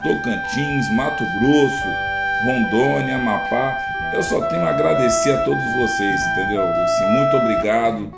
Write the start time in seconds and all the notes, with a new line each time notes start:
0.00 G5
4.39 E5
5.49 G5
6.55 E5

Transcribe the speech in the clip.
Tocantins, Mato Grosso, Rondônia, Amapá. Eu só tenho a agradecer a todos vocês, entendeu? Assim, muito obrigado